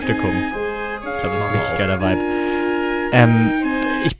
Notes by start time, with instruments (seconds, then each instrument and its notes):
0.00 tuba C4, viola D#4, oboe G#4, trumpet G#5
0.51 tuba G#3, viola G#4, oboe C5
1.01 tuba C#4, oboe C#5, trumpet F5
1.99 tuba D4, viola F4, oboe A#4, trumpet G#5
3.12 viola D#4, tuba D#4, trumpet G5
3.60 tuba C4, oboe C5, trumpet G#5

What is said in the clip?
Stück gucken. Ich glaube, das ist Machen ein wir richtig geiler Vibe. Ähm, ich